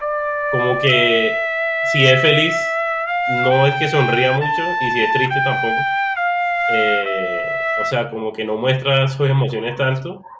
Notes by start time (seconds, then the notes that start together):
0.00 D5
0.88 E5
3.07 F5
3.50 G5
4.40 A5
5.29 G5
6.16 F5
7.04 E5